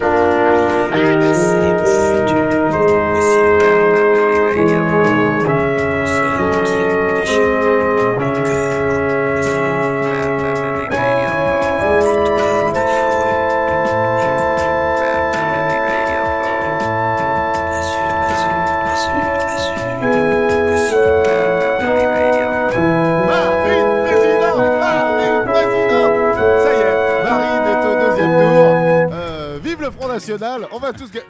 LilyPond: <<
  \new Staff \with { instrumentName = "trumpet" } { \time 4/4 \tempo 4 = 66 ais'2. c''4~ | c''4 cis''4 e''4 dis''4~ | dis''4 e''2. | gis''4~ gis''16 b''8. a''2~ |
a''1~ | a''2 gis''4 fis''4~ | fis''4 gis''2 fis''4 | e''4 fis''2 gis''4 | }
  \new Staff \with { instrumentName = "horn" } { \time 4/4 f'4 g'8 gis'8 ais'4 gis'4~ | gis'2. a'4 | gis'1 | cis''4 d''4 c''2~ |
c''4 cis''2.~ | cis''2 gis'4 cis''4 | b'2.~ b'8 a'8 | gis'4 cis''4 b'2 | }
  \new Staff \with { instrumentName = "trombone" } { \time 4/4 d'4 dis'2.~ | dis'4 gis4 cis'2 | c'4 cis'2. | e'1~ |
e'1~ | e'1 | dis'4 e'2 dis'4 | e'2 dis'4 b4 | }
  \new Staff \with { instrumentName = "tuba" } { \time 4/4 ais4 dis8 f8 g8 dis8 gis4~ | gis4 e8 dis8 cis4 fis4 | gis4 cis2. | cis'4 gis4 a2~ |
a1~ | a4 cis'4 b4 a4 | b4 e8 fis8 gis8 a8 b4 | cis'8 b8 a4 b4 e4 | }
>>